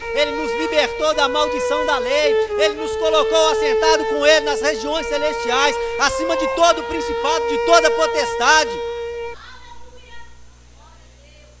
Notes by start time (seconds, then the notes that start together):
0.00 A#4
1.12 B4
2.21 A4
2.48 G#4
2.76 A4
4.94 A#4
6.06 C5
6.60 A#4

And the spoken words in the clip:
Ele nos libertou da maldição da lei, ele nos colocou assentado com ele nas regiões celestiais, acima de todo o principado, de toda potestade.